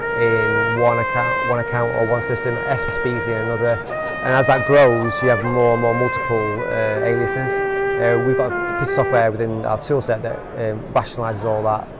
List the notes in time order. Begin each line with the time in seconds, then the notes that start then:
0.00 A#4
0.77 C5
1.55 A#4
3.88 D#5
5.03 D5
5.43 C5
6.57 B4
6.95 G4
8.48 F4
8.86 G4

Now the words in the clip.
in one account, one account or one system, S Beasley in another, and as that grows, you have more and more multiple uh, aliases. Uh, we've got a piece of software within our toolset that um, rationalises all that